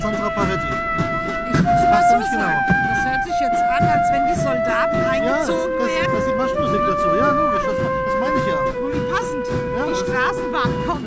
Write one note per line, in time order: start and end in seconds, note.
0.00 1.62 E5
1.64 2.18 F5
2.18 3.27 G5
3.27 4.36 F5
4.36 5.45 E5
5.46 6.55 C5
6.55 7.63 D5
7.63 8.72 C5
8.72 10.90 B4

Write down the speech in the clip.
Sandra Paretti. Mal so genau. sagen, das hört sich jetzt an, als wenn die Soldaten Ja, eingezogen das, werden. das ist die Marschmusik dazu. Ja, logisch, das, das meine ich ja. Und wie passend Ja, die Straßenbahn kommt.